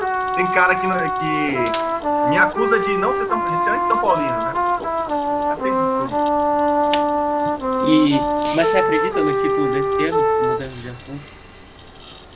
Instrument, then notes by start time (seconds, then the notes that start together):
trombone
0.00 F#4
1.54 E4
2.02 D4
2.55 G4
3.29 F4
4.07 E4
4.54 F4
4.83 E4
5.07 D4
5.59 C4
6.09 D4
7.59 C4
8.09 D4
8.61 A4
9.11 G4
10.10 A4